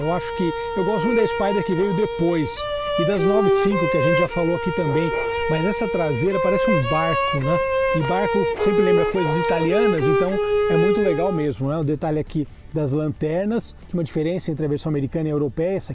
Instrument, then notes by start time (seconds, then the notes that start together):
violin
0.00 A#4
2.56 D5
3.17 G4
3.71 C5
4.28 A#4
6.30 C5
6.83 C#5
7.42 C5
7.99 A#4
8.58 G#4
9.14 A#4
9.69 G#4
9.99 G4
10.30 G#4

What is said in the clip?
Eu acho que eu gosto muito da Spider que veio depois e das 95 que a gente já falou aqui também, mas essa traseira parece um barco, né? E barco sempre lembra coisas italianas, então é muito legal mesmo. Né? O detalhe aqui das lanternas, uma diferença entre a versão americana e a europeia, essa